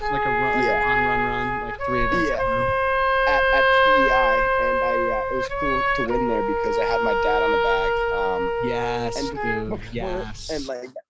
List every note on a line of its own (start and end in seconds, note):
0.00 1.78 G#4
1.78 2.37 C#5
2.37 5.49 C5
5.49 6.08 C#5
6.09 9.35 A#4
9.35 9.64 G#4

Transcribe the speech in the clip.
Like a run, like a Yeah. run, run, run, like three events. Yeah. a at at PEI, and I uh, it was cool to win there because I had my dad on the bag. Um, Yes, And dude. before- Yes. and like